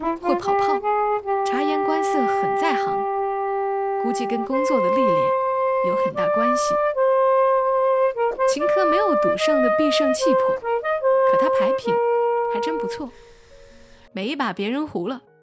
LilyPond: \new Staff \with { instrumentName = "saxophone" } { \time 4/4 \tempo 4 = 147 e'8 f'8 g'4 gis'4 g'4~ | g'1~ | g'2. c''4~ | c''2. d''4~ |
d''4 c''2. | ais'8 c''8 d''2 dis''4~ | dis''4 c''4 ais'8 dis''8 c''4~ | c''4 ais'2. | }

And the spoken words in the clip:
会跑炮，察言观色很在行。估计跟工作的历练有很大关系。秦科没有赌圣的必胜气魄，可他牌品还真不错。每一把别人胡了，